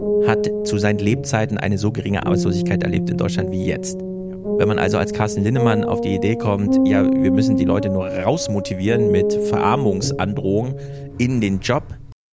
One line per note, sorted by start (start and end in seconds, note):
0.00 1.09 G#3
1.09 2.20 C#3
2.24 3.35 F3
3.35 4.44 F#3
4.44 5.55 G#3
5.55 6.66 A#3
6.66 7.75 C4
7.75 8.86 C#4
8.88 9.99 G#3
10.02 11.13 C#3